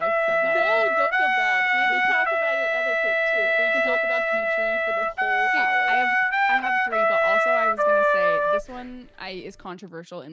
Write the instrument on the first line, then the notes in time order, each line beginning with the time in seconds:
trumpet
0.00 E5
1.11 F#5
2.26 E5
5.16 F#5
6.31 G5
6.62 F#5
6.91 E5
7.77 D5